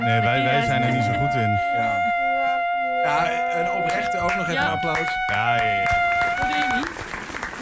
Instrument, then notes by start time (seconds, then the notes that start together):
trumpet
0.00 F5
4.55 F#5
5.45 F5
6.34 F#5